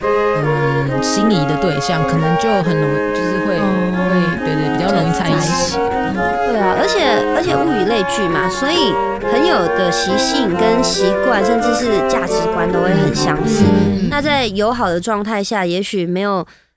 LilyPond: <<
  \new Staff \with { instrumentName = "flute" } { \time 4/4 \tempo 4 = 137 dis''4 cis''4 dis''4 f''4~ | f''4 g''4 gis''2~ | gis''2~ gis''8 fis''8 f''8 fis''8 | gis''4 fis''4 f''4 dis''4 |
gis''8 fis''8 f''8 fis''8 gis''4 ais''8 gis''8 | ais''4 gis''4 g''2 | f''8 e''8 d''4 f''4 e''4 | d''8 c''8 ais'4 a'8 g'4. | }
  \new Staff \with { instrumentName = "saxophone" } { \time 4/4 c''4 ais'4 gis'2 | cis''2 c''2~ | c''4 cis''4 gis'2 | cis''8 c''8 ais'4 gis'4 ais'4 |
c''4 gis'4 cis''2~ | cis''4 c''4 cis''4 c''8 ais'8 | a'4 b'4 c''8 d''8 g'4 | a'4. g'8 fis'4 d'4 | }
  \new Staff \with { instrumentName = "cello" } { \time 4/4 gis'4 f'4 dis'4 cis'4 | gis'4 ais'4 dis'2~ | dis'4 f'4 dis'4 cis'4~ | cis'8 c'8 cis'8 dis'8 f'8 gis'8 fis'8 f'8 |
dis'4 cis'8 dis'8 f'4 fis'8 f'8 | ais4 f'2 e'4 | c'4 g'8 f'8 e'8 d'8 c'4 | a4 d'4 c'8 ais4. | }
  \new Staff \with { instrumentName = "tuba" } { \time 4/4 gis4 ais4 c'4 cis'4~ | cis'8 c'8 ais4 gis2~ | gis4 cis'4 c'4 cis'4 | f4 ais8 c'8 cis'4 fis4 |
gis4 cis4 cis'4 fis4 | g4 gis4 ais4 c'4 | f4 g4 a8 b8 c'4 | fis4 g4 d4 g,4 | }
>>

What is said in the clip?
嗯，心仪的对象可能就很容易，就是会会对对，比较容易在一起。哦，对啊，而且而且物以类聚嘛，所以朋友的习性跟习惯，甚至是价值观都会很相似。那在友好的状态下，也许没有